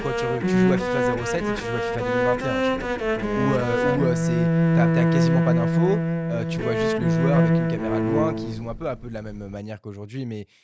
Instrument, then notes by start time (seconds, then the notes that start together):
cello
0.00 A#3
0.42 F#3
0.78 B3
1.18 A#3
1.39 G#3
1.59 A#3
1.99 B3
2.39 C4
2.81 B3
2.99 A3
3.21 G#3
3.59 B3
3.98 E3
6.61 A3
7.01 E3
7.77 A2